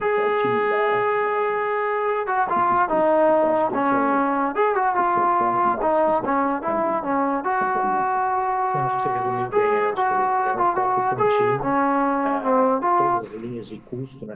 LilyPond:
\new Staff \with { instrumentName = "trombone" } { \time 4/4 \tempo 4 = 145 gis'1~ | gis'4. fis'8 f'4 dis'4~ | dis'4 cis'2 gis'8 fis'8 | f'2 dis'4 cis'4 |
e'4 cis'4 fis'2~ | fis'2. gis'4 | fis'4. f'8 fis'4 gis'4 | cis'2 c'4 f'4 | }